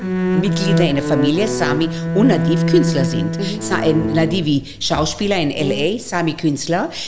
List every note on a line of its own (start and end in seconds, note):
0.00 0.44 F#3
0.46 0.90 E3
0.91 1.34 D3
1.34 1.77 B2
1.81 3.57 E3
3.57 4.45 A2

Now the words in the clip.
Mitglieder in der Familie, Sami und Nadiv, Künstler sind. Sa äh, Nadivi Schauspieler in L.A., Sami Künstler.